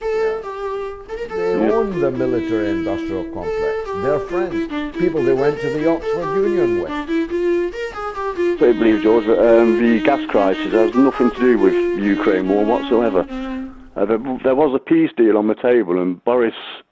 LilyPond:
\new Staff \with { instrumentName = "viola" } { \time 4/4 \tempo 4 = 140 a'4 g'4. a'16 ais'16 a'4 | g'8 f'8 e'2. | a'4 g'4 f'8 e'8 d'8 e'8 | f'8 a'8 ais'8 e'8 a'8 g'8 f'4 |
d'8 e'8 f'4 ais'8 gis'8 g'8 f'8 | dis'2 f'4 dis'4 | cis'8 dis'8 f'8 g'8 gis'8 fis'8 f'4 | dis'4 cis'2 c'4 | }